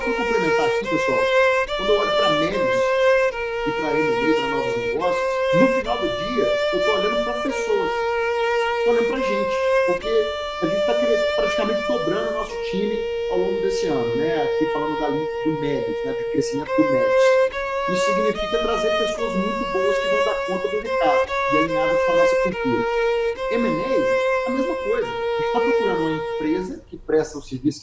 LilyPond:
\new Staff \with { instrumentName = "violin" } { \time 4/4 \tempo 4 = 72 ais'4 c''4 d''4 c''4 | ais'2 c''4 d''4~ | d''4 ais'2 c''4 | d''2. ais'4~ |
ais'1 | c''4 cis''4 dis''4 cis''4~ | cis''4 c''8 cis''8 c''4 ais'4 | c''2 ais'2 | }